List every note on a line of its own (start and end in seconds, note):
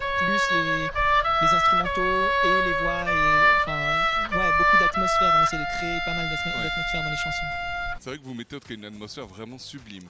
0.00 0.91 C#5
0.94 1.23 D5
1.23 1.84 E5
1.84 3.05 C#5
3.05 3.66 D5
3.66 4.27 E5
4.31 4.92 D5
4.93 5.50 E5
5.50 7.95 F5